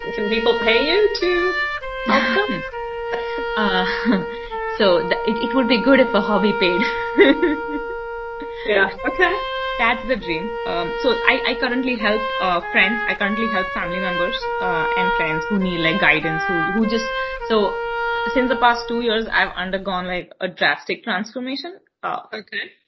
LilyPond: \new Staff \with { instrumentName = "oboe" } { \time 4/4 \tempo 4 = 100 ais'2 d''4 c''4~ | c''8 ais'2. a'8 | ais'1~ | ais'2. c''4~ |
c''4 ais'2. | c''4 gis'4 cis''4 c''4 | ais'2 c''4 g'4 | c''4 ais'2. | }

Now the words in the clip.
Can people pay you to help them? Uh, so th- it, it would be good if a hobby paid. yeah. Okay. That's the dream. Um, so I, I currently help uh, friends. I currently help family members uh, and friends who need like guidance. Who who just so since the past two years I've undergone like a drastic transformation uh, Okay.